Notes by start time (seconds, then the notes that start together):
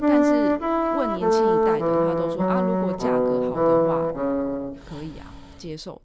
0.00 D4
0.60 E4
1.20 A3
1.78 E3
2.37 F#3
2.98 B2
3.53 E3
4.13 C#3